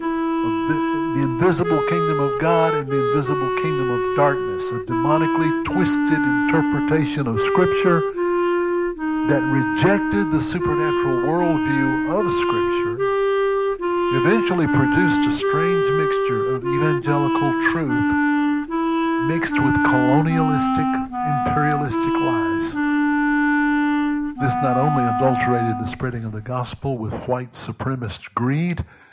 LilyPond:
\new Staff \with { instrumentName = "clarinet" } { \time 4/4 \tempo 4 = 74 e'2 gis'4 a'8 gis'8 | fis'2 e'4 d'4~ | d'4 g'4 f'4 dis'4~ | dis'4 f'4 dis'4 f'4 |
g'4 f'4 d'4 g'4~ | g'8 f'8 e'4 d'4 e'4 | d'4 c'4 b4 e'4 | d'2 b2 | }